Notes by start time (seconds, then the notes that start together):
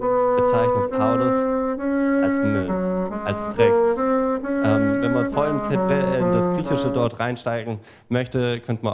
0.00 B3
0.89 C4
1.76 C#4
2.67 F#3
3.09 G#3
3.56 A#3
3.95 C4
4.42 C#4
5.31 G#3
5.72 F#3
6.18 F3
6.63 C#3